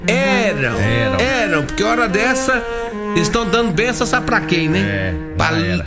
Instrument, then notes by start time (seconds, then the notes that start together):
cello
0.02 F3
0.22 G3
0.44 G#3
0.63 A#3
0.82 C4
1.25 D4
1.67 D#4
2.09 C4
2.51 A#3
2.91 G#3
3.33 A#3
3.73 D#3